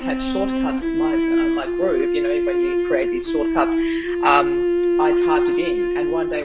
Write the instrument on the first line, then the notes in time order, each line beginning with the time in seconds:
viola
0.00 C4
0.81 E4
1.64 F4
3.25 E4
4.03 F4